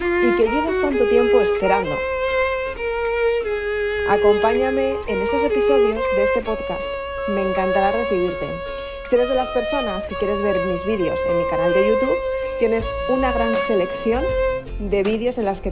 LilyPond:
\new Staff \with { instrumentName = "violin" } { \time 4/4 \tempo 4 = 131 f'4 ais'8 fis'8 gis'4. ais'8 | c''2 ais'4. gis'8~ | gis'2. ais'4 | gis'4 c''4 cis''2~ |
cis''1 | dis''2 cis''2 | c''1 | cis''2. c''4 | }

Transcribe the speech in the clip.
y que llevas tanto tiempo esperando. Acompáñame en estos episodios de este podcast. Me encantará recibirte. Si eres de las personas que quieres ver mis vídeos en mi canal de YouTube, tienes una gran selección de vídeos en las que